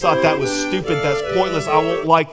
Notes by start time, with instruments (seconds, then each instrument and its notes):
0.00 tuba C4, clarinet E4, violin G4 C5
0.40 tuba B3, clarinet D4, violin G5
0.83 tuba A3, clarinet A4, violin D5 F5
1.22 tuba G3, clarinet B4, violin E5
1.64 tuba A3, clarinet A4, violin C#5
1.86 clarinet G4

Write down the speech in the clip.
thought that was stupid. That's pointless. I won't like